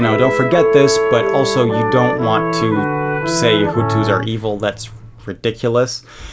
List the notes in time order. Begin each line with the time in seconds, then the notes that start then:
0.00 G#3 E4 B4 E5
0.51 A3 A4 C#5
1.19 G3
1.66 F#3 D4 D5
2.17 E3 E4 C#5
2.70 D3 F#4 B4
3.21 E3 E4
3.47 G#4
3.62 D4
3.72 A2 C#4 E4 A4